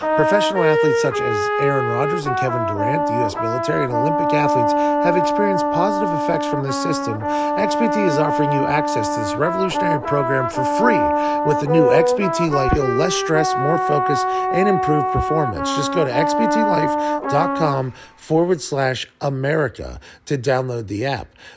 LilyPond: \new Staff \with { instrumentName = "trombone" } { \time 4/4 \tempo 4 = 108 dis'4 ais'4 gis'2 | fis'8 e'8 d'4 e'4 d'4~ | d'1 | cis'4 d'2.~ |
d'4 e'8 d'8 e'4 d'4~ | d'4 b4 e'8 fis'8 g'4 | fis'1 | cis'4 d'2 cis'4 | }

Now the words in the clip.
Professional athletes such as Aaron Rodgers and Kevin Durant, the U.S. military, and Olympic athletes have experienced positive effects from this system. XPT is offering you access to this revolutionary program for free with the new XPT Life. Feel less stress, more focus, and improved performance. Just go to xptlife.com forward slash America to download the app.